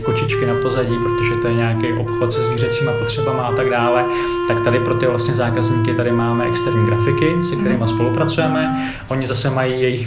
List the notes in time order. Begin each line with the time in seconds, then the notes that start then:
0.00 A4
0.28 G4
0.85 F4
1.70 E4
2.03 F4
2.31 A4
2.57 A#4
3.14 A4
3.46 G4
3.76 F4
5.47 E4
6.05 F4
7.79 E4
8.35 C4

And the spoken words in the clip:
kočičky na pozadí, protože to je nějaký obchod se zvířecíma potřebama a tak dále, tak tady pro ty vlastně zákazníky tady máme externí grafiky, se kterými mm-hmm. spolupracujeme. Oni zase mají jejich